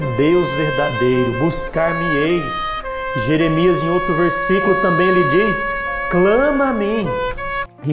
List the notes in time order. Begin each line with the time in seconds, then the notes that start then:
0.00 C5
1.73 C#5
2.27 D#5
2.83 C5
3.38 C#5
7.04 B4
7.37 C#5